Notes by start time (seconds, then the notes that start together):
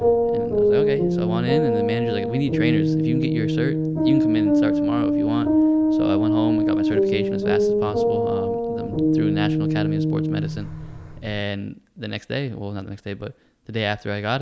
0.00 A#3
0.50 G#3
0.98 F3
1.46 A#3
2.48 D#3
3.95 D#4
4.45 D4
5.45 D#4
6.92 G3
7.42 G#3
7.93 A#3
8.92 D#3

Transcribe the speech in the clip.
And I was like, Okay. So I went in, and the manager's like, We need trainers. If you can get your cert, you can come in and start tomorrow if you want. So I went home and got my certification as fast as possible um, them through National Academy of Sports Medicine. And the next day, well, not the next day, but the day after I got